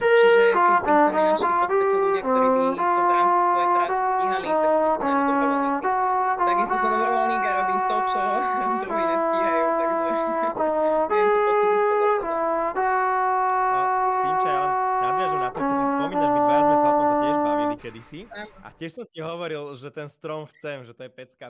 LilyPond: \new Staff \with { instrumentName = "trombone" } { \time 4/4 \tempo 4 = 108 ais'4 f'8 d'8 dis'8 f'8 g'4 | c'4 f'2 fis'4 | dis'4 cis'4. fis'4 f'8 | fis'1 |
e'2. dis'4 | gis'2 e'4 fis'4~ | fis'1 | cis'4 d'2. | }